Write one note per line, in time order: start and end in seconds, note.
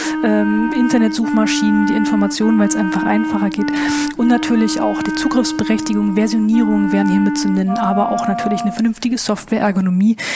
0.00 1.18 D#4
1.18 2.36 D4
2.37 3.53 D#4
3.53 4.12 D4
4.16 6.49 D#4
6.49 7.64 D4
7.64 8.81 A#3